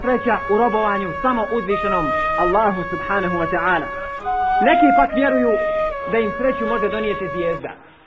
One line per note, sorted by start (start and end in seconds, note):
0.01 1.69 C#5
1.69 2.52 D#5
2.52 4.21 C#5
4.23 4.64 F#5
4.64 5.07 F5
5.08 5.90 D#5
5.90 7.59 C#5